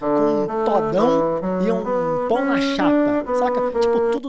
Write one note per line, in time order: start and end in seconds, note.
0.00 0.47 D3
0.47 0.93 A3
0.96 1.41 E3
1.41 1.83 F#3
1.83 2.30 B3
2.33 2.78 C#4
2.78 3.25 D4
3.25 3.71 B3
3.73 4.18 A#3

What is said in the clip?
com um todão e um pão na chapa, saca? Tipo, tudo